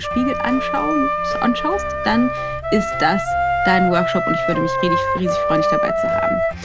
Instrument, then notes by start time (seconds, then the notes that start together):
flute
0.02 D5
2.62 E5
3.25 F5
3.90 E5
4.54 C5
5.24 D5
5.87 E5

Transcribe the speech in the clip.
Spiegel anschaust, dann ist das deinen Workshop und ich würde mich riesig, riesig freuen, dich dabei zu haben.